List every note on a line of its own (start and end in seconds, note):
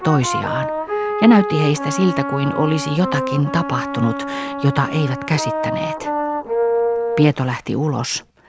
0.00 0.21 F#4
0.22 0.44 F4
0.45 0.87 D#4
0.87 1.73 G#4
1.74 2.99 C#4
2.99 3.42 C4
3.42 5.35 C#4
5.36 6.00 D#4
6.03 6.45 D4
6.45 7.31 A#3